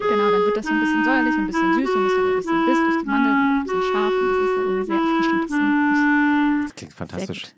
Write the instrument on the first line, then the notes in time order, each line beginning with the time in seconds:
clarinet
0.00 G#4
0.63 D#4
1.50 E4
1.82 F#4
2.43 E4
3.04 C#4
3.65 F#4
4.86 E4
5.48 D4